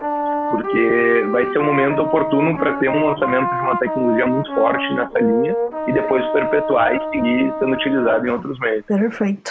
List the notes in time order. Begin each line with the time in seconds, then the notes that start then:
0.00 D4
0.63 G4
1.58 F4
1.88 D#4
2.55 C#4
2.85 D#4
3.21 F4
3.83 D#4
4.46 C#4
5.10 A#3
5.71 D#4